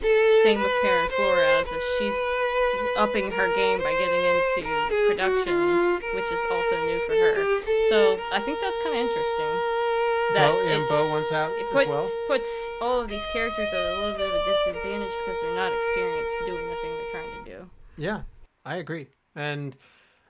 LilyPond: \new Staff \with { instrumentName = "violin" } { \time 4/4 \tempo 4 = 110 a'4 b'4 c''4 b'4~ | b'2 ais'4 c''4~ | c''8 ais'8 gis'8 fis'8 f'4 ais'4~ | ais'4 a'8 g'8 a'4 ais'4~ |
ais'1~ | ais'1 | dis''2 d''4 ais'4~ | ais'1 | }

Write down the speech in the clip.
Same with Karen Flores, as she's upping her game by getting into production, which is also new for her. So I think that's kind of interesting. That Bo, and it, Bo wants out it put, as well. Puts all of these characters at a little bit of a disadvantage because they're not experienced doing the thing they're trying to do. Yeah, I agree, and